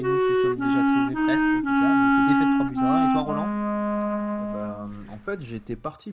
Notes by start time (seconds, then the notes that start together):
0.00 F#4
0.56 C#4
1.11 D#4
1.61 C#4
2.72 C4
3.23 G#3